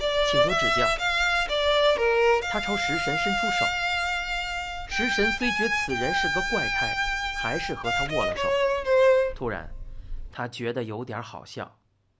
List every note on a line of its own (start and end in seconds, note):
0.00 0.49 D5
0.49 0.98 E5
0.98 1.47 F5
1.49 1.96 D5
1.96 2.41 A#4
2.41 4.87 F5
4.90 5.39 G5
5.40 5.89 G#5
5.89 7.83 G5
7.83 8.08 F5
8.09 8.34 D#5
8.36 8.84 C#5
8.84 9.34 C5